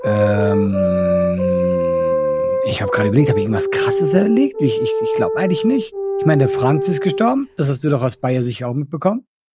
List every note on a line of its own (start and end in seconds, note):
0.00 0.34 C5
0.34 0.69 A4
0.72 1.38 D5
1.38 2.77 C5
2.80 3.15 B4
3.16 3.49 A4
3.49 4.53 G4
4.53 5.92 A4
5.92 7.32 G4